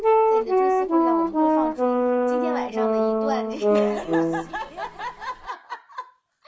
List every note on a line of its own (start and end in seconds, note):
0.00 0.43 A4
0.45 0.86 F#4
0.86 1.29 E4
1.30 1.74 D#4
1.75 2.70 B3
2.70 3.56 A3
3.57 4.00 G#3
4.04 4.47 E3